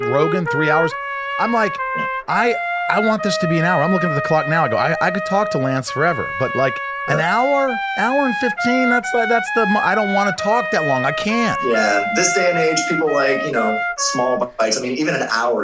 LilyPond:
\new Staff \with { instrumentName = "trumpet" } { \time 4/4 \tempo 4 = 133 gis'4 ais'4 cis''2 | c''4 f''2 dis''4~ | dis''1~ | dis''4 cis''2. |
f''4 g''4 gis''4 f''4 | fis''4 gis''4 fis''4 dis''4~ | dis''4 cis''4 f''2~ | f''4 dis''4 f''4 cis''4 | }